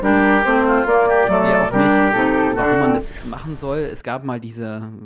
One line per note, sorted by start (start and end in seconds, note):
0.00 0.43 G3
0.00 0.43 D4
0.00 0.66 G4
0.00 0.44 A#4
0.44 0.85 A3
0.44 0.86 C4
0.44 0.86 C5
0.67 1.08 F4
0.85 1.27 A#3
0.85 1.28 A#3
0.85 1.70 D5
1.08 1.30 G4
1.27 1.70 F#3
1.27 1.70 A3
1.27 1.71 A4
1.70 2.14 G3
1.70 2.13 D4
1.70 2.55 G4
1.70 2.11 A#4
2.11 2.57 C3
2.11 2.55 D#4
2.11 2.97 A4
2.55 3.01 D3
2.55 2.79 D4
2.55 2.97 F#4
2.79 3.01 C4